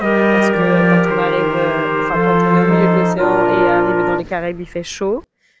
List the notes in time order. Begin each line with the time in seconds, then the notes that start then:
0.00 G3 G4 A#4 D#5
0.52 F3 D5
1.08 D#3 C5
2.12 F3 F4 A4
2.67 D#4
3.16 A#2 D4 F4 A#4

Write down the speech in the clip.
parce que quand on arrive, enfin quand on est au milieu de l'océan et arrivé dans les Caraïbes, il fait chaud.